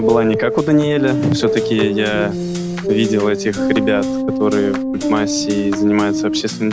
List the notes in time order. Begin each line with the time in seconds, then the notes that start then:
0.00 A3
0.68 D4
1.40 A3
1.76 G3
2.13 F3
2.82 G3
3.56 C4
5.01 D4
5.71 D#4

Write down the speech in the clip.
была не как у Даниэля. Все-таки я видел этих ребят, которые в культмассе занимаются общественной